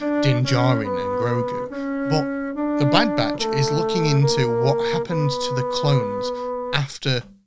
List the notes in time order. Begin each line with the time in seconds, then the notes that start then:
0.00 D4
0.43 C#4
0.83 B3
1.70 C#4
2.55 D4
3.38 A3
4.20 A#3
5.07 B3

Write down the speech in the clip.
Din Djarin and Grogu, but the Bad Batch is looking into what happened to the clones after